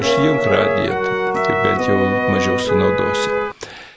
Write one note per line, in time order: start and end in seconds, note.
0.00 0.87 A#3
0.00 0.44 C#4
0.00 0.88 C#5
0.00 0.89 E5
0.45 0.87 G#4
0.87 1.75 F#3
0.87 2.63 F#4
0.87 1.76 A#4
0.87 1.33 F#5
1.34 1.78 E5
1.76 2.65 B3
1.76 3.52 B4
1.76 2.66 D#5
2.65 3.52 G#3
2.65 3.52 G#4
2.65 3.52 B4